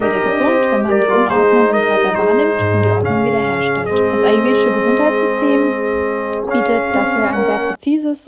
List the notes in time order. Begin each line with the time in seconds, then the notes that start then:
0.00 D#4 G4 A#4 D#5
0.24 D4
0.43 C4 C5
0.85 G3 A#4 D5
1.08 F4
1.29 G#3 D#4 G#4 C5
1.71 A#4 D#5
1.94 G3
2.15 G#3 G#4 C5
2.59 G#2
3.02 C#3 C#4 F5
3.85 G#3 C4 D#5
6.44 C#4 F5
6.91 C4
7.32 A#3 A#4 F#5